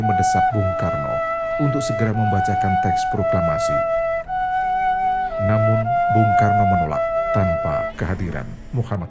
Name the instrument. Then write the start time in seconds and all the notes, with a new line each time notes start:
flute
0.00 F#5
0.51 E5
2.11 F#5
3.16 E5
4.25 F#5
5.30 E5
5.83 F5
6.88 E5